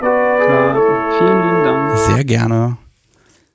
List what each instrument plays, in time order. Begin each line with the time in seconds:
0.00 tuba B3, trombone F#4, horn B4, trumpet D5
0.39 trombone G#4
0.71 tuba A3, horn E4, trombone A4, trumpet C#5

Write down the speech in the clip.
Klar. Vielen lieben Dank. Sehr gerne.